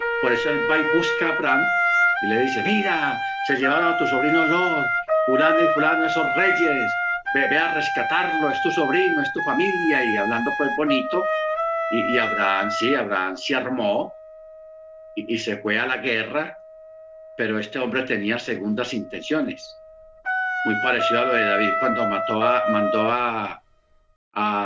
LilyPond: \new Staff \with { instrumentName = "trumpet" } { \time 4/4 \tempo 4 = 83 ais'2 f''4 g''4~ | g''4 f''2 dis''4 | f''2 g''2~ | g''4 gis''2 dis''4 |
e''2 dis''2~ | dis''1~ | dis''1 | fis''4 e''2 dis''4 | }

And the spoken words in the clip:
por eso él va y busca a Abraham y le dice, mira, se llevaron a tu sobrino Lot, fulano y fulano, esos reyes, ve, a rescatarlo, es tu sobrino, es tu familia, y hablando pues bonito, y, Abraham, sí, Abraham se armó y, se fue a la guerra, pero este hombre tenía segundas intenciones, muy parecido a lo de David cuando mató a, mandó a,